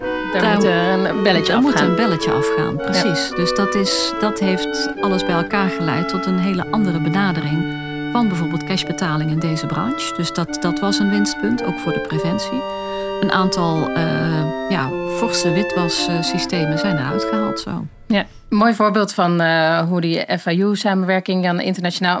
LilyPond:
<<
  \new Staff \with { instrumentName = "oboe" } { \time 4/4 \tempo 4 = 109 b'4 cis''4 dis''4 e''4 | cis''4 fis''4 d''4 e''4 | fis''4 g''4 e''2 | fis''1~ |
fis''4 e''2 fis''4~ | fis''4 g''4 ais''2~ | ais''4 g''4 ais''4 a''4~ | a''2 g''8 f''8 e''4 | }
  \new Staff \with { instrumentName = "horn" } { \time 4/4 fis'8 gis'8 a'2 b'4 | a'4 cis''4 b'4. a'8~ | a'4 b'4 a'2~ | a'1~ |
a'1~ | a'4 ais'8 c''8 d''2~ | d''4 dis''4 e''4 c''4~ | c''4 f''4 d''4 cis''4 | }
  \new Staff \with { instrumentName = "clarinet" } { \time 4/4 dis'4 e'4 fis'4 e'4~ | e'4 cis'4 fis'4 e'4 | d'8 cis'8 d'4 cis'2 | d'1~ |
d'4 e'2 d'4~ | d'2 g'2~ | g'2. f'4~ | f'8 g'8 f'8 e'8 d'4 e'4 | }
  \new Staff \with { instrumentName = "tuba" } { \time 4/4 b4 a4 gis8 fis8 gis4 | a4 ais4 b4 cis'4 | d'4 g4 a2 | d1 |
d'4 cis'2 d'4~ | d'4 ais8 a8 g2~ | g4 c'2 f4 | f'8 e'8 d'8 c'8 ais4 a4 | }
>>